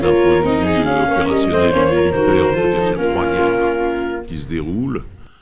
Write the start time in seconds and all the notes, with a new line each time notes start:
0.00 A#3 F4 A#4 C#5
0.43 C4 D#4 D#5
0.63 G#4
0.84 C#4 F5
1.07 A#3 C#5
1.25 G3 A#4 D#5
1.50 A3 C4 C5
1.70 A#3 C#4 C#5
1.89 F4 A#4
2.11 D#3 F#4 C5
2.53 F3 F4 A4
2.80 D#4
2.93 A#3 C#4 A#4
3.00 F4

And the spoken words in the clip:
d'un point de vue euh, opérationnel et militaire, on peut dire qu'il y a trois guerres qui se déroulent.